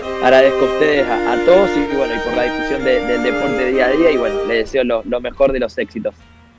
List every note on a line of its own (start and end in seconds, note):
0.00 0.92 C4
0.00 0.95 G4
0.00 0.95 C5
0.00 0.94 D#5
0.93 1.85 D4
0.93 1.87 F4
0.93 3.22 A#4
0.93 1.87 F5
1.86 2.78 D#4
1.86 2.80 D#4
1.86 2.79 G5
2.79 3.71 A#3
2.79 3.72 D4
2.79 3.71 F5
3.22 3.68 G#4
3.70 4.17 C4
3.70 4.16 D#4
3.70 4.62 G4
3.70 4.66 D#5
4.16 4.63 A#3
4.16 4.62 G4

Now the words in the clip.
agradezco a ustedes, a, a todos y bueno, y por la difusión de- del deporte día a día y bueno, les deseo lo, lo mejor de los éxitos.